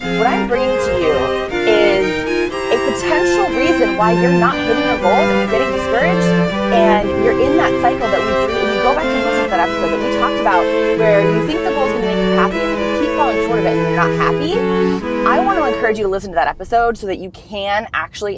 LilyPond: <<
  \new Staff \with { instrumentName = "violin" } { \time 4/4 \tempo 4 = 120 f''4 c''4 dis''4 f''4 | g''8 gis''8 ais''4 a''4 g''4 | a''4 g''4 f''4 e''8 d''8~ | d''2 c''2 |
e''4 g''4 f''4 e''4 | d''4 c''4 b'4 cis''4 | d''4 e''8 d''8 cis''4 b'4~ | b'4 a'4 b'4 cis''4 | }
  \new Staff \with { instrumentName = "violin" } { \time 4/4 gis'8 ais'8 c''2 ais'4~ | ais'4 c''2.~ | c''4 d''4 b'4 c''4~ | c''4 b'4 g'2 |
c''4 d''4 c''4 b'4~ | b'4 a'4 gis'4 a'4~ | a'4 b'4. a'4. | gis'4 fis'4 e'2 | }
  \new Staff \with { instrumentName = "viola" } { \time 4/4 c'4 gis'4 g'4 f'4 | dis'8 f'8 g'4 f'4 e'4 | f'4 d'4 g'2 | a'4 g'8 f'8 e'2 |
g'2 c'8 d'8 e'4~ | e'1 | fis'4 e'2.~ | e'4 cis'4 b4 a4 | }
  \new Staff \with { instrumentName = "cello" } { \time 4/4 f8 g8 gis8 ais8 c'4 d'4 | dis'4 e'4 f'4 c'4 | f4 b4 g4 c'4 | f4 g4 c2 |
c'4 b4 a4 gis4~ | gis4 a4 e4 a8 gis8 | fis4 gis4 a4 e4~ | e4 fis4 gis4 a4 | }
>>